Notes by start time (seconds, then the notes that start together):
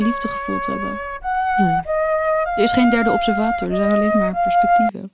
0.00 C#5
1.21 F#5
1.85 D#5
2.45 F5
3.69 D#5
4.32 F5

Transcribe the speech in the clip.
liefde gevoeld hebben. Ja. Er is geen derde observator, er zijn alleen maar perspectieven.